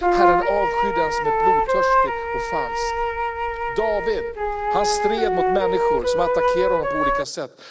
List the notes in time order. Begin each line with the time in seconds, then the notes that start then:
0.01 F4
0.41 A#4
1.24 A4
1.67 C5
2.06 A#4
4.35 G#4
5.16 F#4
5.59 A#4
6.03 B4
6.82 C#5